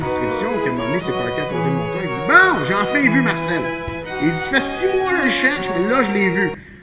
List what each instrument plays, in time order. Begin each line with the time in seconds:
0.00 double bass B3, saxophone D#4, violin F#4 B4
0.26 double bass A#3
0.48 double bass G#3, saxophone E4, violin G#4
0.76 violin A#4 C#5
1.00 double bass F#3, saxophone F#4, violin B4 D#5
1.50 double bass E3, saxophone G#4, violin C#5
2.00 double bass F#3, saxophone F#4, violin A#4
2.52 double bass B3, violin B4 D#5
3.00 double bass E3, saxophone E4, violin G#5
3.51 double bass E4
4.03 double bass D#4, saxophone F#4, violin F#5
4.52 double bass C#4, violin D#5 G#5
4.76 double bass B3
5.04 double bass C#4, saxophone F4, violin C#5
5.52 double bass F#3, saxophone F#4, violin A#5
6.06 violin A#4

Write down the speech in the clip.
de distribution, qui à un moment donné, s'est parqué à côté de mon toit, il dit Bon, j'ai enfin vu Marcel. Il dit Ça fait six mois que je cherche, mais là, je l'ai vu.